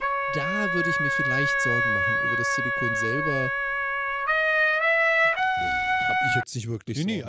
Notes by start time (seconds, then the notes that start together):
0.00 C#5
4.26 D#5
4.80 E5
5.36 F#5